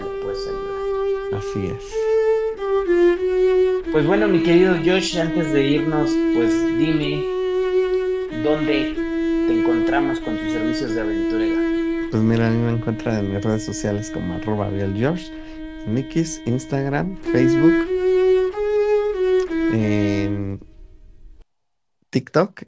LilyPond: \new Staff \with { instrumentName = "viola" } { \time 4/4 \tempo 4 = 94 g'2. a'4 | g'8 f'8 fis'4 e'2 | dis'4 e'2 fis'4~ | fis'4 dis'4 e'2 |
dis'4 e'2 dis'4~ | dis'1~ | dis'2. e'4 | fis'4 gis'4 fis'8 e'8 dis'4 | }